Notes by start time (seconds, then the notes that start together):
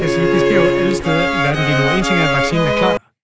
0.00 C#3 F4 G#4 C#5
1.02 C#4 G#4 C#5 F5
1.53 C4 D#5 F#5
1.99 C#4 C#5 F5
2.50 G#3 B4 D#5